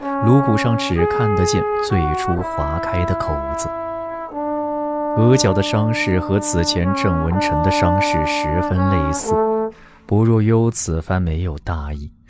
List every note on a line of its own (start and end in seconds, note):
0.00 0.96 C#4
0.96 1.90 G#4
1.90 2.38 F#4
2.40 4.31 E4
4.31 6.82 D4
6.82 7.30 C#4
7.33 8.74 D4
8.74 9.22 C#4
9.23 9.71 A3